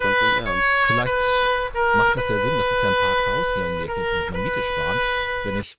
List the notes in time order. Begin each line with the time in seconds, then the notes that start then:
0.00 B4
0.45 C#5
1.05 B4
1.74 A#4
2.16 B4
3.87 A#4
4.33 B4